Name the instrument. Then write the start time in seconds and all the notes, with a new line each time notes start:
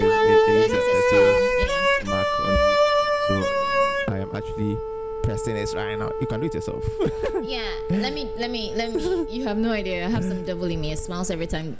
violin
0.00 A4
0.68 B4
1.67 C#5
2.06 D5
3.40 C#5
4.08 A4